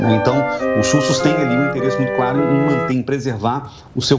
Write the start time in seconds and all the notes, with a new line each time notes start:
0.00 B3 D4 D5 G5
0.30 F5
0.59 C4 G4 C5 D#5
1.17 F3 G#4 F5
1.47 D5
1.75 G3 G4 B4 D5
2.33 E3 G#4 E5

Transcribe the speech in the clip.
Né? Então, os russos têm ali um interesse muito claro em manter, em preservar o seu